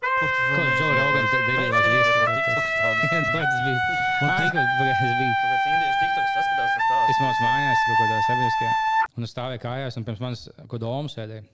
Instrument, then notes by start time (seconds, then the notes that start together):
trumpet
0.02 C5
1.71 D5
2.26 E5
3.40 F#5
4.54 G5
6.78 A5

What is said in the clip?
Ko tu Ko Džo Rogan debilais tādus. Jā, tas bija. Man tik- tik, es biju. Kaut kāds indiešu TikToks saskatās un stāsta. Es mūsu mājās, jau kaut kādā sabiedriskajā, un es stāvēju kājās, un pirms manis kaut kāda doma sēdēja.